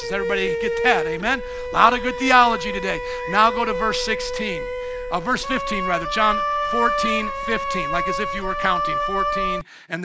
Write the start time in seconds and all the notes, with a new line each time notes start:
0.00 A#4
1.24 B4
5.43 C#5
6.03 D5
7.19 C#5
8.41 D5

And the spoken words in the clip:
Does everybody get that? Amen? A lot of good theology today. Now go to verse 16 uh, verse 15 rather, John 14, 15, like as if you were counting 14 and